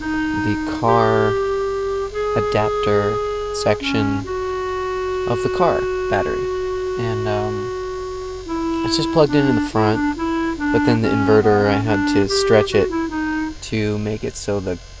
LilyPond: \new Staff \with { instrumentName = "clarinet" } { \time 4/4 \tempo 4 = 142 dis'2 g'2~ | g'4 gis'2.~ | gis'4 cis'4 fis'2~ | fis'1~ |
fis'1 | e'2 d'4 e'8 d'8 | e'4 d'4 cis'4 b8 cis'8 | d'4 g'4 fis'8 e'8 dis'4 | }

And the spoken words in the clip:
the car adapter section of the car battery. And um, it's just plugged in in the front, but then the inverter, I had to stretch it to make it so the